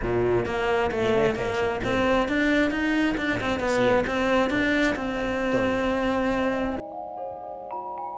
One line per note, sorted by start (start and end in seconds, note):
0.02 0.45 A#2
0.45 0.90 A#3
0.91 1.35 A3
1.35 1.80 A#3
1.84 2.28 C4
2.28 2.70 D4
2.70 3.15 D#4
3.17 3.39 D4
3.40 3.59 C4
3.59 4.04 B3
4.06 4.50 C4
4.50 4.95 D4
4.95 6.76 C4